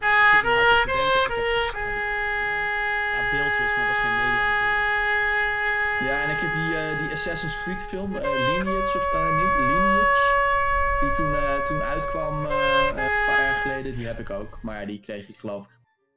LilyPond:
\new Staff \with { instrumentName = "oboe" } { \time 4/4 \tempo 4 = 139 gis'4 ais'4 c''4 ais'4 | gis'1~ | gis'1~ | gis'1~ |
gis'2. c''4 | cis''1~ | cis''1~ | cis''4 c''4 gis'2 | }